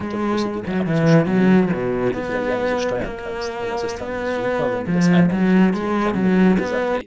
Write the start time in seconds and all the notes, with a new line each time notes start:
0.00 G#3
0.66 F#3
0.86 E3
1.26 F#3
1.73 B2
2.13 B3
3.04 A#3
3.99 B3
4.87 F3
5.31 F#3
5.73 G#3
6.14 F#3
6.59 B3